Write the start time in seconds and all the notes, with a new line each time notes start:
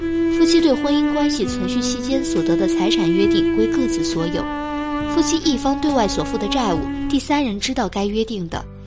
0.00 E4
0.70 D4
1.41 B3
2.11 E4
4.18 D4
5.43 C#4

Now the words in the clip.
夫妻对婚姻关系存续期间所得的财产约定归各自所有，夫妻一方对外所负的债务，第三人知道该约定的，